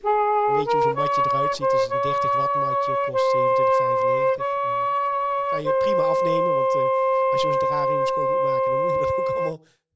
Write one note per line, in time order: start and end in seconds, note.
0.03 0.64 G#4
0.64 0.93 A#4
0.93 1.56 C#5
1.59 1.88 C5
1.88 3.12 C#5
3.12 4.37 C5
4.37 5.62 C#5
5.63 9.53 C5